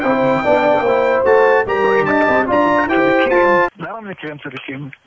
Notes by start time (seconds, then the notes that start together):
0.00 C4 E4 C5 G5
0.43 B3 D4 D5
0.79 A#3 C5
0.87 E4
1.24 A3 F#4 A5
1.66 G3 G4 A#4 A#5
2.05 D4 D#5 A5
2.28 C4
2.46 D4 F4 D5 A#5
2.86 E4 G4 C5 G5
3.30 F4 A5